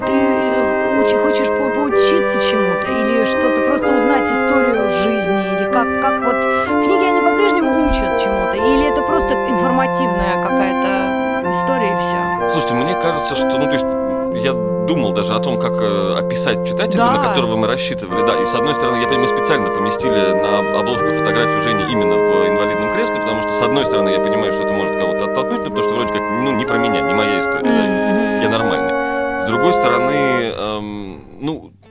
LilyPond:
<<
  \new Staff \with { instrumentName = "trumpet" } { \time 4/4 \tempo 4 = 63 c''2 d''4 dis''4 | f''4 g''4 d''8 e''8 f''4 | g''4 a''2 g''4 | a''4 g''4. f''4.~ |
f''2. d''4~ | d''4 dis''4 d''4 c''4~ | c''4 dis''2 c''4 | f''4 gis''4 fis''4 f''4 | }
  \new Staff \with { instrumentName = "horn" } { \time 4/4 g'4 c''4 b'4 c''4 | b'8 c''8 d''4. c''8 a'4 | c''1~ | c''4 d''4 c''2~ |
c''2. ais'4~ | ais'2. gis'4~ | gis'4 ais'2 gis'4~ | gis'2 cis''4 c''4 | }
  \new Staff \with { instrumentName = "trombone" } { \time 4/4 dis'2 g'2 | gis'4 g'2 f'4 | e'4 f'2~ f'8 e'8 | f'2 e'4 a'4~ |
a'2. f'4~ | f'4 dis'4 g'4 dis'4~ | dis'1 | cis'4 dis'4 cis'4 f'4 | }
  \new Staff \with { instrumentName = "tuba" } { \time 4/4 c'4 gis4 g4 c'8 dis'8 | d'8 c'8 b8 g8 c'4 d'4 | c'8 ais8 a8 g8 f4 c'4 | f4 ais4 c'4 f4~ |
f2. ais4 | gis4 g4 dis4 gis4~ | gis4 g2 gis4 | cis'4 c'4 ais4 gis4 | }
>>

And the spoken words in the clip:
ты э, уч- хочешь по- поучиться чему-то или что-то просто узнать историю жизни или как как вот книги они по-прежнему учат чему-то или это просто информативная какая-то история и все. Слушайте, мне кажется, что, ну, то есть, я думал даже о том, как э, описать читателя, Да. на которого мы рассчитывали, да. И с одной стороны, я понимаю, мы специально поместили на обложку фотографию Жени именно в инвалидном кресле, потому что, с одной стороны, я понимаю, что это может кого-то оттолкнуть, ну, потому что вроде как, ну, не про меня, не моя история, да. Мгм. Я нормальный. С другой стороны, эм, ну,